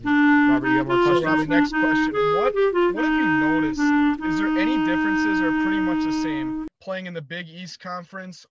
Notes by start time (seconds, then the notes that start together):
0.04 D4
0.61 D#4
0.87 F4
1.22 D#4
1.46 D4
1.69 D#4
2.10 G#4
2.53 G4
2.72 F4
2.93 D#4
3.74 D4
4.18 D#4